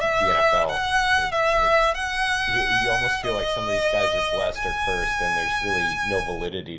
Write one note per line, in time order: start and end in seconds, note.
0.00 0.65 E5
0.68 1.31 F#5
1.31 1.94 E5
1.94 3.23 F#5
3.23 4.52 D#5
4.55 6.48 G#5